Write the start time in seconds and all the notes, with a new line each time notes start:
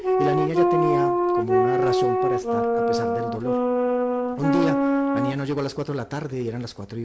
0.00 F#4
0.50 F4
1.45 F#4
2.41 A#3
3.41 B3
4.38 C#4